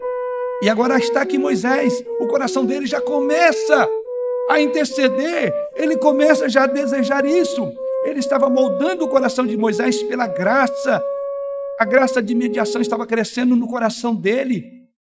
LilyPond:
\new Staff \with { instrumentName = "horn" } { \time 4/4 \tempo 4 = 147 b'2 ais'4 fis'4 | b'4 ais'4 fis'4 b'4~ | b'8 a'4. b'2 | c''4 d''4 c''2 |
cis''2. c''4 | cis''2 c''4 gis'4~ | gis'4 cis''2.~ | cis''4 c''4 gis'2 | }